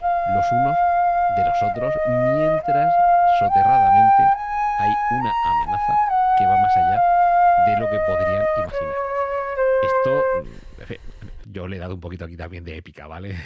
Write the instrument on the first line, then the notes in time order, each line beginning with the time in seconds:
flute
0.00 F5
1.74 D#5
2.62 F5
3.47 G5
4.34 G#5
5.20 A#5
5.66 G#5
6.08 F#5
6.95 F5
7.79 D#5
8.71 C#5
9.56 C5